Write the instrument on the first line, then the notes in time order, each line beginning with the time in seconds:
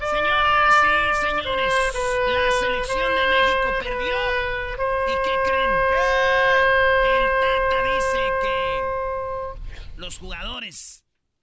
oboe
0.00 D5
1.45 C5
1.94 B4
2.87 C5
3.84 B4
4.77 C5